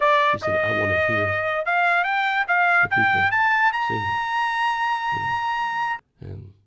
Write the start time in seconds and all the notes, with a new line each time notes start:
0.00 D5
0.42 D#5
1.65 F5
2.04 G5
2.47 F5
2.90 G5
3.31 A5
3.72 A#5